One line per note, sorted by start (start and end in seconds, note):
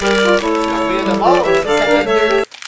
0.00 0.41 G3
0.00 0.19 G4
0.00 0.41 A#4
0.00 0.40 D5
0.22 0.40 F4
0.40 1.02 A3
0.40 1.22 E4
0.40 1.44 A4
0.40 1.22 C#5
1.02 1.23 G3
1.22 1.42 F3
1.22 1.42 F4
1.22 1.43 D5
1.42 1.62 E3
1.42 1.63 G4
1.42 1.63 C#5
1.42 1.64 E5
1.63 1.86 D3
1.63 1.83 A4
1.63 2.04 D5
1.63 2.06 F5
1.83 2.04 D4
1.83 2.04 A#4
2.04 2.44 A3
2.04 2.24 A4
2.04 2.44 C#5
2.04 2.44 E5
2.26 2.44 G4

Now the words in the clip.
Tu leur de bord. Ça, fait deux.